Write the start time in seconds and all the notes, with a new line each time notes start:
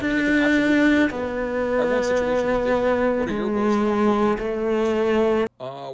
0.00 D4
1.10 B3
3.28 G#3
4.38 A3